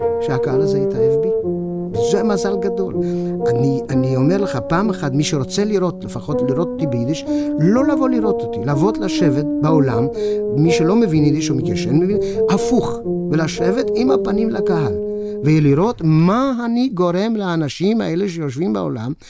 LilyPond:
\new Staff \with { instrumentName = "tuba" } { \time 4/4 \tempo 4 = 124 ais4 g4 a4 f4 | ais2 f4 ais4 | c'4 cis'4 fis2~ | fis4 b4 cis'4 d'4 |
dis'4 ais4 dis'4 d'4 | c'8 ais8 gis4 ais4 dis4 | f4 g8 a8 ais4 f4 | ais8 gis8 g4 gis2 | }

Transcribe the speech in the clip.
שהקהל הזה התאהב בי. וזה מזל גדול. אני, אני אומר לך, פעם אחת, מי שרוצה לראות, לפחות לראות אותי ביידיש, לא לבוא לראות אותי, לבוא לשבת בעולם, מי שלא מבין יידיש או מי שכן מבין, הפוך, ולשבת עם הפנים לקהל. ולראות מה אני גורם לאנשים האלה שיושבים בעולם,